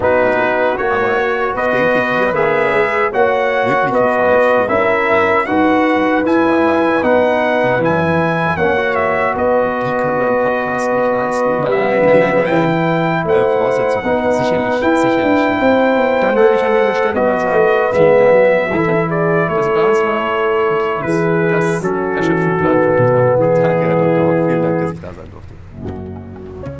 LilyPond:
<<
  \new Staff \with { instrumentName = "trumpet" } { \time 4/4 \tempo 4 = 77 b'4 cis''4 dis''4 e''4 | fis''4 dis''4 e''4 fis''4 | gis''4 fis''4 gis''4 fis''8 e''8 | dis''2. e''4 |
g''4 fis''2 g''4~ | g''4 fis''4 dis''4 e''4~ | e''8 d''8 cis''2 b'4 | a'2 gis'2 | }
  \new Staff \with { instrumentName = "horn" } { \time 4/4 fis'2 b'2 | cis''4 b'4 ais'4 b'4~ | b'2. cis''4 | b'1~ |
b'4 c''4 b'2 | c''2 b'2 | a'8 gis'8 a'2 gis'4 | fis'2 e'2 | }
  \new Staff \with { instrumentName = "trombone" } { \time 4/4 dis'4 fis'2 gis'4 | fis'2 e'4 fis'4 | e'4 dis'4 e'4 cis'16 fis'8.~ | fis'2. b4 |
e'2 dis'4 e'4~ | e'4 a'4 fis'4 b4 | e'1 | cis'4 b2. | }
  \new Staff \with { instrumentName = "tuba" } { \time 4/4 b4 ais4 b4 ais8 gis8 | ais4 b4 cis'4 dis'4 | e'4 b4 e4 ais4 | b2. g8 fis8 |
e4 a4 b4 e'8 d'8 | c'8 b8 a4 b8 a8 gis8 fis8 | e4 a2 e4 | fis8 e8 dis8 b,8 e2 | }
>>